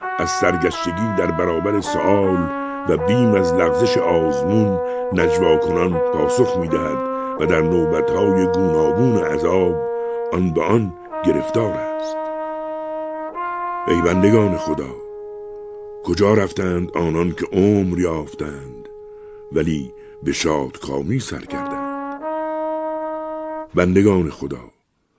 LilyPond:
\new Staff \with { instrumentName = "trombone" } { \time 4/4 \tempo 4 = 81 fis'4 e'4. d'8 cis'4 | b2. ais4 | b4 c'4 ais2~ | ais2 f'4 dis'4~ |
dis'2 f'4 dis'4 | gis'1~ | gis'1~ | gis'4 cis'4 dis'2 | }